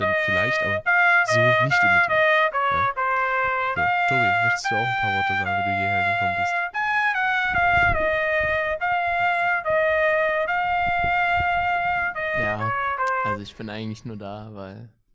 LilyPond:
\new Staff \with { instrumentName = "trumpet" } { \time 4/4 \tempo 4 = 143 dis''2 f''4 dis''4 | f''4 dis''4 cis''4 c''4~ | c''4 f''2 g''4~ | g''4 f''2. |
gis''4 fis''4 f''4 dis''4~ | dis''4 f''2 dis''4~ | dis''4 f''2.~ | f''4 dis''4 cis''4 c''4 | }